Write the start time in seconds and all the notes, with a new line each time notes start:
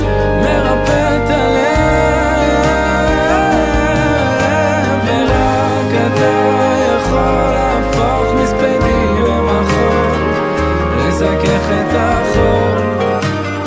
0.00 G#3 D#4 C5 G#5
1.01 A#3 D4 A#4 F5
3.05 D#4 G5
4.08 C#4
5.08 C4 G#4 G#5
6.10 G#3 G#4 C5
7.13 C#4 C#5 F5
8.13 A3 F4 C5
9.15 A#3 A#4 C#5
9.65 G#3 C5
10.17 F#3 G#4 C#5
10.69 F3
11.16 F#3 A#4 D#5
11.70 D#3 F#4
12.18 G#3 D#4 C5
12.74 F4
12.97 F#4